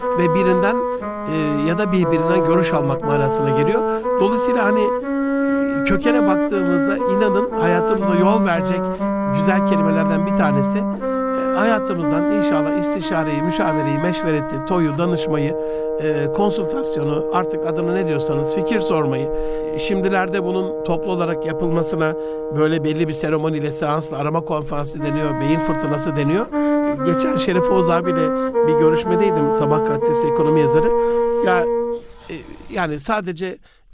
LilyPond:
\new Staff \with { instrumentName = "bassoon" } { \time 4/4 \tempo 4 = 60 b4 gis4 e4 a4 | b4 cis'4 d'8 cis'8 b8 a8 | g8 fis8 g2 c'4 | d'4 dis'2 dis4~ |
dis1~ | dis1~ | dis4 dis'4. d'8 c'8 b8 | c'8 ais8 a4 ais2 | }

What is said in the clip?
ve birinden e, ya da birbirinden görüş almak manasına geliyor. Dolayısıyla hani kökene baktığımızda inanın hayatımıza yol verecek güzel kelimelerden bir tanesi e, hayatımızdan inşallah istişareyi, müşavereyi, meşvereti, toyu, danışmayı, e, konsültasyonu artık adını ne diyorsanız fikir sormayı şimdilerde bunun toplu olarak yapılmasına böyle belli bir seremoniyle seansla arama konferansı deniyor, beyin fırtınası deniyor. Geçen Şerif Oğuz abiyle bir görüşmedeydim sabah gazetesi ekonomi yazarı. Ya e, yani sadece